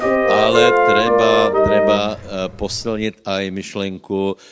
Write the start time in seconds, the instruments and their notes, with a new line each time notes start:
0.00 tuba C4, trombone G4, horn C5, trumpet D#5
0.25 tuba A#3
0.51 tuba A3, trombone F4, trumpet F5
1.02 tuba A#3, horn A#4, trumpet D5
1.51 tuba G3, trombone D#4, trumpet D#5